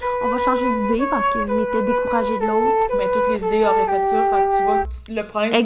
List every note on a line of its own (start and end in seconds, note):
0.00 0.97 B4
0.98 1.46 C#5
1.47 2.40 B4
2.40 2.88 A4
2.88 3.37 B4
3.41 3.87 A4
3.87 4.84 G4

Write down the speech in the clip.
on va changer d'idée parce que je m'étais découragée de l'autre. Mais toutes les idées auraient fait ça, fait que tu vois que le problème, c'est